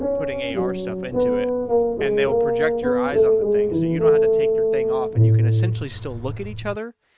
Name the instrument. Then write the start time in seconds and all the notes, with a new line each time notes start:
tuba
0.00 C#4
0.54 F#3
1.13 B3
1.68 A#3
1.98 G#3
2.27 A#3
2.82 B3
3.13 A3
3.40 G#3
3.71 E3
3.98 A3
5.15 A2